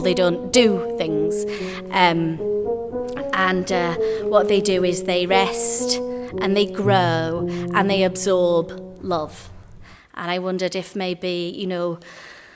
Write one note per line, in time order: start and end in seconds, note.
0.00 0.53 B3
0.53 1.05 A#3
1.05 1.58 G#3
1.58 2.37 F#3
2.38 2.64 G#3
2.65 2.91 A#3
2.92 3.16 B3
3.16 3.68 C#4
3.69 3.95 B3
3.95 4.19 A3
4.19 4.72 G#3
4.75 5.27 F#3
5.29 5.78 A#3
5.78 6.31 B3
6.32 6.83 F#3
6.83 7.36 B2
7.36 7.89 F3
7.89 8.94 F#3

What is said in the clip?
They don't do things. Um, and uh, what they do is they rest and they grow and they absorb love. And I wondered if maybe, you know,